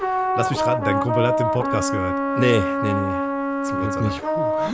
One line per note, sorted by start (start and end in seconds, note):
0.00 0.52 F#4
0.55 0.80 D#4
0.80 1.06 C#4
1.06 1.58 D#4
1.61 4.21 C#4
4.21 4.71 D#4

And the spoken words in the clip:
Lass mich raten, dein Kumpel hat den Podcast gehört. Nee, nee, nee. Zum Gott Glück nicht. Puh.